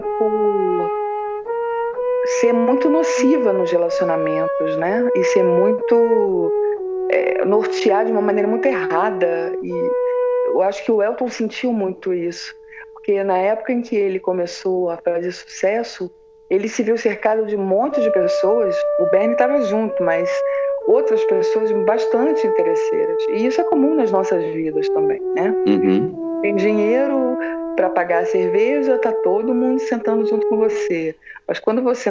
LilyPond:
\new Staff \with { instrumentName = "horn" } { \time 4/4 \tempo 4 = 62 gis'4. ais'8 b'2 | cis''4 b'4 ais'8 gis'8 fis'4~ | fis'2 b'4 a'4~ | a'1~ |
a'2~ a'8 d''4.~ | d''8 cis''4 a'2~ a'8~ | a'4. g'8 fis'4 e'4~ | e'4 a'2 gis'4 | }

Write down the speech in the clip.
por ser muito nociva nos relacionamentos, né? E ser muito é, nortear de uma maneira muito errada. E eu acho que o Elton sentiu muito isso, porque na época em que ele começou a fazer sucesso, ele se viu cercado de um monte de pessoas. O Bernie estava junto, mas outras pessoas bastante interesseiras. E isso é comum nas nossas vidas também, né? Uhum. Tem dinheiro, para pagar a cerveja, tá todo mundo sentando junto com você. Mas quando você